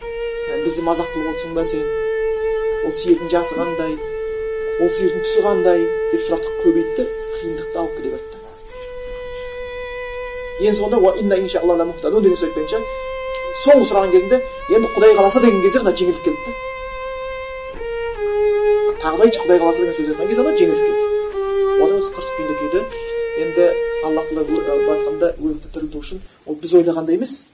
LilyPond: \new Staff \with { instrumentName = "viola" } { \time 4/4 \tempo 4 = 76 ais'4 b'4 a'2 | b'4 a'2.~ | a'2. b'4~ | b'2.~ b'8 c''8~ |
c''2~ c''8 cis''4. | c''2~ c''8 ais'8 gis'4 | ais'4. gis'4. g'4 | c''4 ais'2 gis'4 | }